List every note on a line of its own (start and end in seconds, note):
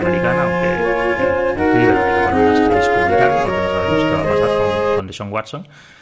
0.00 0.76 F3
0.00 1.56 F4
0.00 0.77 C5
0.00 1.57 G#5
0.76 1.14 A#3
0.82 1.17 C#5
1.17 1.55 C#4
1.17 1.55 C5
1.55 1.93 D#4
1.55 1.92 F#4
1.55 2.32 A#4
1.55 2.69 F#5
1.92 2.30 C#4
1.92 2.31 F4
2.30 2.69 C4
2.30 2.70 D#4
2.30 3.09 G#4
2.69 3.08 C#4
2.69 3.09 F4
2.69 3.46 F5
3.08 3.44 A#3
3.08 3.28 F#4
3.08 4.22 C#5
3.29 3.47 G#4
3.44 3.83 F#3
3.44 4.23 A#4
3.44 5.00 D#5
3.87 4.23 D#3
4.22 5.00 G#3
4.22 5.00 G#4
4.22 4.99 C5